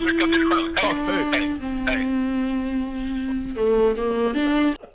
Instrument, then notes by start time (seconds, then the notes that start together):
viola
0.00 E4
0.81 D4
1.59 C4
3.55 A3
3.97 A#3
4.34 D4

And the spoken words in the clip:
Lycka till själv. Hej. Tack, hej. Hej. Hej.